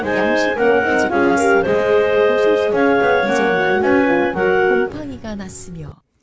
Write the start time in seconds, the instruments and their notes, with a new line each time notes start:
0.00 double bass G#3, horn D#4, clarinet C5 G#5
0.55 double bass A#3, horn C#4, clarinet A#4 F#5
0.82 double bass C4, horn D#4
1.09 double bass C#4, horn F4, clarinet G#4 F5
1.36 horn G4, clarinet A#4
1.62 double bass G#3, horn G#4, clarinet C5 D#5
2.72 double bass C#4, clarinet C#5 F5
3.01 double bass B3
3.25 double bass A#3, horn C#4, clarinet F#5
3.53 horn F#4
3.81 double bass C#4, clarinet B4 G#5
4.06 horn F4
4.33 double bass F#3, horn F#4, clarinet A#4 F#5